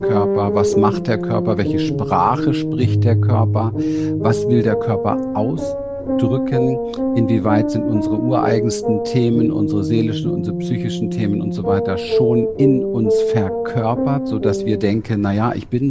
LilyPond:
\new Staff \with { instrumentName = "tuba" } { \time 4/4 \tempo 4 = 129 g4 gis8 g8 f4. dis8 | cis4 dis4 gis,2 | dis4 gis4 ais4 c'4 | cis'4 c'4 ais4 c'4 |
d'4 dis'4 gis4 ais4 | dis2 f2~ | f4 ais4 a4 g4 | a4 ais4 c'4 g4 | }